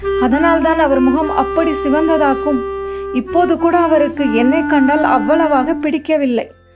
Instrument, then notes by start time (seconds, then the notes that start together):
clarinet
0.02 G4
0.29 D4
0.59 E4
0.88 F4
1.18 G4
3.24 F#4
3.55 E4
4.14 D4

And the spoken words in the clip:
அதனால்தான் அவர் முகம் அப்படி சிவந்ததாக்கும். இப்போது கூட அவருக்கு என்னை கண்டால் அவ்வளவாக பிடிக்கவில்லை.